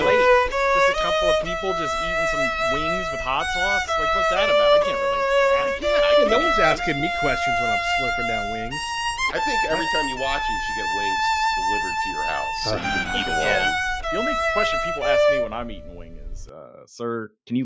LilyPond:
\new Staff \with { instrumentName = "violin" } { \time 4/4 \tempo 4 = 124 b'4 cis''4 dis''4 e''4~ | e''2. fis''4 | e''4 d''4 cis''2 | d''4 e''4 f''2~ |
f''2 ais''4 c'''16 a''8. | ais''4 a''2.~ | a''2~ a''8 g''8 fis''4~ | fis''4 e''2 d''4 | }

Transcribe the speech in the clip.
relate. Just a couple of people just eating some wings with hot sauce. Like, what's that about? I can't relate to I that. can't. I Yeah, can't. no one's those. asking me questions when I'm slurping down wings. I think every time you watch it, you should get wings delivered to your house so you can eat along. Yeah. The only question people ask me when I'm eating wing is, uh, "Sir, can you